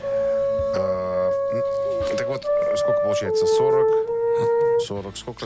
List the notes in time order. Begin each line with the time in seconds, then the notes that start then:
0.00 C#5
2.43 D5
3.24 A4
4.04 A#4